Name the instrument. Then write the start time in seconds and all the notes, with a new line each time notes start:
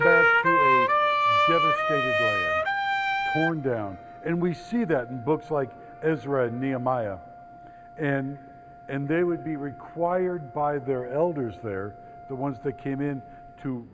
trumpet
0.00 A#4
0.44 C5
0.88 D5
1.76 D#5
2.65 G5
3.52 F5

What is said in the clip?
back to a devastated land, torn down and we see that in books like Ezra and Nehemiah. And, and they would be required by their elders there, the ones that came in, to